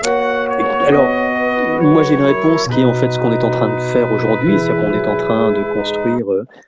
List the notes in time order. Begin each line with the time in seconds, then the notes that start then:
0.00 A#3 F#4 C#5 F#5
0.49 C#5
0.91 B3 D#5
1.34 B4
1.77 F#3 C#5
2.22 E4 A#4
2.65 B2 D#4 F#4 B4
4.43 E3 E4 G#4
4.90 F#3
5.31 G#3
5.76 D#4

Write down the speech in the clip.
alors, moi j'ai une réponse qui est en fait ce qu'on est en train de faire aujourd'hui, c'est-à-dire qu'on est en train de construire euh,